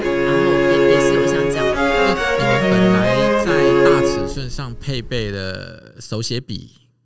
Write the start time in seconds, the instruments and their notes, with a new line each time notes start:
0.00 cello C#3, viola F4, violin G#4 C#5
1.53 viola F#4, violin D#5
1.73 cello C#4, viola G#4, violin C#5 F5
1.95 cello C4
2.15 cello A#3, viola A#4, violin F#5
2.39 cello G#3, violin F5
2.59 cello F#3, violin D#5
3.03 cello G#3, viola G#4, violin C5
3.44 cello C#3, viola F4, violin G#4 C#5